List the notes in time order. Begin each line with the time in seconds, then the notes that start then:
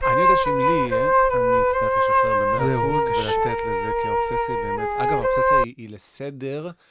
0.01 C5
0.43 B4
0.90 C5
1.29 B4
1.72 C5
2.58 A#4
3.26 A4
3.48 A#4
4.77 G#4
5.23 C5